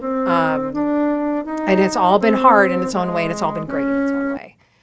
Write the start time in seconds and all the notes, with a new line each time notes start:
0.00 C4
0.73 D4
1.45 D#4
2.20 C4
2.92 G#3
3.66 C#4